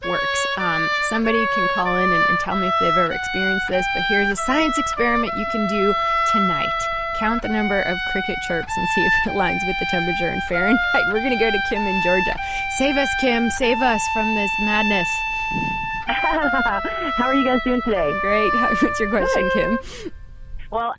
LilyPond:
\new Staff \with { instrumentName = "oboe" } { \time 4/4 \tempo 4 = 97 cis''4 d''4 cis''4 d''4 | e''4 fis''4 g''4 e''4 | d''8 e''2.~ e''8 | fis''2 a''4 g''4~ |
g''4 f''4 g''4 a''4 | g''2 a''2~ | a''2 g''8 f''8 e''4~ | e''4 d''2 c''4 | }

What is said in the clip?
works. Um, somebody can call in and, and, tell me if they've ever experienced this, but here's a science experiment you can do tonight. Count the number of cricket chirps and see if it aligns with the temperature in Fahrenheit. We're going to go to Kim in Georgia. Save us, Kim. Save us from this madness. How are you guys doing today? Great. What's your question, Good. Kim? Well,